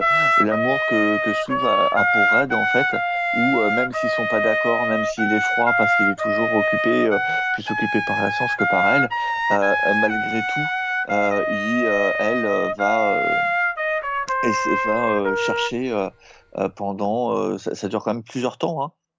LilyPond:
\new Staff \with { instrumentName = "trumpet" } { \time 4/4 \tempo 4 = 122 e''4 dis''2 cis''4 | f''4 fis''4 f''2 | dis''2~ dis''8 fis''4 f''8~ | f''8 dis''2 fis''4 gis''8~ |
gis''4. f''4 ais''4 gis''8~ | gis''8 fis''2 f''8 dis''4~ | dis''2 f''2 | dis''8 cis''8 c''2 ais'4 | }